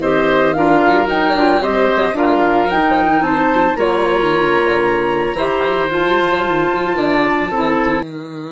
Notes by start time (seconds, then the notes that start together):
0.00 C4 G4 C5 D#5
0.53 D4 F4 A#4 F5
1.06 D#4 G5
1.34 D4 F4
1.60 C4 G4 C5 D#5
2.12 D4 F4 A#4 F5
2.69 D#4 G5
3.21 C4 C5 A5
3.75 A#3 F4 C#5 A#5
5.34 E4 G4 C5
5.88 F4 A5
6.96 D4 D5
7.49 C4 E4 A4